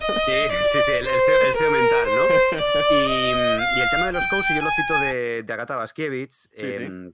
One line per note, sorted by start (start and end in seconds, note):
0.00 0.49 D#5
0.49 1.01 D5
1.04 1.54 C5
1.54 2.04 A#4
2.04 2.55 C5
2.58 3.06 D5
3.06 3.58 D#5
3.58 4.09 F5
4.13 4.60 G5
4.60 5.11 G#5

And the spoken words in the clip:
Sí, sí, sí, el, el SEO, el SEO mental, ¿no? Y, y el tema de los coach, y yo lo cito de, de Agata Baskiewicz, em,